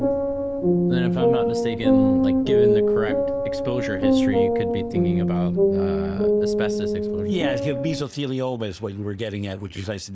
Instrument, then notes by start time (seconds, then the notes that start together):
tuba
0.00 C#4
0.62 F3
1.18 A#3
1.83 C4
2.45 G#3
3.08 C#4
4.01 C4
4.32 A#3
4.93 F3
5.56 G3
6.17 G#3
7.40 C#4